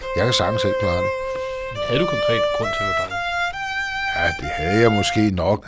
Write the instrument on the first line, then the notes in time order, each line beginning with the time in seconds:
violin
0.01 C5
1.75 D5
2.62 E5
3.10 F5
3.53 G5
4.42 F5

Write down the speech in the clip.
Jeg kan sagtens selv klare det. Men havde du konkret grund til at være bange? Ja, det havde jeg måske nok.